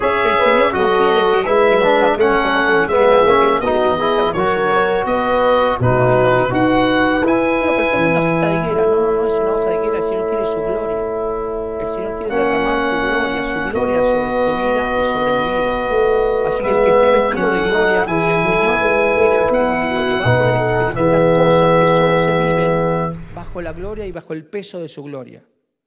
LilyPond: <<
  \new Staff \with { instrumentName = "oboe" } { \time 4/4 \tempo 4 = 83 e''4 dis''4 e''4 fis''4 | e''4 dis''4 cis''4 dis''4 | b'4 fis''4 gis''2 | e''1~ |
e''4 fis''2 dis''4~ | dis''2. e''4 | fis''4 gis''2 fis''4~ | fis''4 e''2. | }
  \new Staff \with { instrumentName = "horn" } { \time 4/4 cis''8 b'8 a'4 b'4 a'4 | gis'4 fis'8 gis'8 ais'4 b'4 | fis'4 b'2. | cis''1~ |
cis''2. b'4~ | b'1 | a'4 gis'8 a'8 b'4. fis'8 | b'8 a'8 gis'2. | }
  \new Staff \with { instrumentName = "trombone" } { \time 4/4 gis'4 fis'4 e'8 d'8 cis'4 | b8 cis'8 dis'8 e'8 fis'2 | dis'4 fis'4 e'2~ | e'1~ |
e'4 cis'2 fis'4~ | fis'2. b4 | cis'8 dis'8 e'2. | dis'4 b2. | }
  \new Staff \with { instrumentName = "tuba" } { \time 4/4 cis'4 fis4 gis4 a4 | gis8 ais8 b4 fis4 b4 | b,4 dis'4 e'4 e4 | a1~ |
a4 ais2 b4~ | b2 a4 gis4 | fis4 e8 fis8 gis8 a8 b4 | b,4 e2. | }
>>